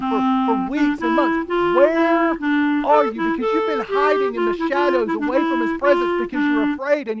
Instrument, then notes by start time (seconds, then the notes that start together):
clarinet
0.00 C4
0.73 D4
0.98 E4
1.46 F4
1.91 E4
2.38 D4
2.89 A4
3.15 E4
3.38 A4
3.88 G4
4.33 F4
4.57 E4
4.72 F4
5.04 E4
5.18 D4
5.31 E4
5.81 F4
6.30 D4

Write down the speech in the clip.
for, for weeks and months, Where are you? Because you've been hiding in the shadows away from His presence because you're afraid and